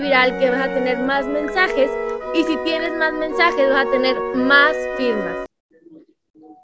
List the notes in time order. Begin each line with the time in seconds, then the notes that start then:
0.00 F#3 C#4 A#4 F#5
1.10 G#3 G#4 B4 E5
1.65 A#3
2.20 B3 F#4 D#5
3.29 A#3 C#5
4.36 B3 B4 D#5
4.92 C#4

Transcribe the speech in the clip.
viral, que vas a tener más mensajes y si tienes más mensajes, vas a tener más firmas.